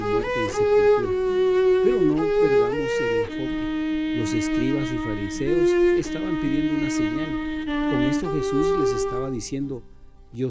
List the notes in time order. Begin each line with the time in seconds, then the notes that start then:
0.00 G#4
0.23 B4
0.52 G#4
1.03 F#4
2.17 G#4
2.72 A#4
3.28 D#4
5.46 F4
6.05 D#4
7.66 D4
8.24 G4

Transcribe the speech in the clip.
muerte y sepultura. Pero no perdamos el enfoque. Los escribas y fariseos estaban pidiendo una señal. Con esto Jesús les estaba diciendo, yo